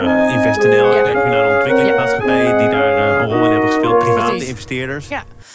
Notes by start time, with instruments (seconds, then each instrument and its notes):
0.00 tuba C4, trombone D#4, horn D#5, trumpet G#5
0.54 tuba G#3, trombone G#4, horn C5
0.83 trumpet F#5
1.13 tuba C#4, horn C#5, trumpet F5
1.67 tuba C4, trombone A#4, trumpet F#5
1.91 tuba A#3
2.19 tuba C4, trombone G#4, horn D#5, trumpet G#5
2.46 trumpet F#5
2.73 tuba C#4, horn C#5, trumpet F5
3.29 tuba D#4, trombone F#4, horn A#4, trumpet D#5
3.82 trombone F4, trumpet C#5
3.88 tuba A#3